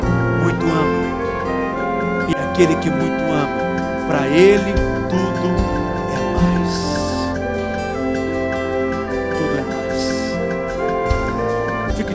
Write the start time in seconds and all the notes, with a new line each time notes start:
0.00 A#2 C#4 F4 A#4
0.56 F3 F4 A4 C5
1.15 A#3 A#4 C#5
1.44 C4 D#5
1.73 C#4 G#4 F5
2.27 C4 C#5 G5
2.56 A#3
2.85 C4 E4 C5
5.10 F3 F4 A5
6.23 F4
6.54 E4
6.80 D4 D5
7.09 C4
7.37 B3 G4 G5
7.94 C4 C5 E5
9.05 G3 B4 D5
9.64 C4 C5 E5
10.36 A#3
10.76 A3 F4 F5
11.35 A#3 A#4 D5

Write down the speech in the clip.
muito ama, e aquele que muito ama, para ele tudo é mais. Tudo é mais. Fique